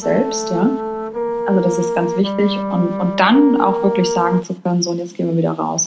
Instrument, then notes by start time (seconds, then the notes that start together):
bassoon
0.00 A3
1.13 A#3
2.22 G3
3.31 A#3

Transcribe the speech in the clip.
selbst, ja. Also das ist ganz wichtig. Und, und dann auch wirklich sagen zu können, so und jetzt gehen wir wieder raus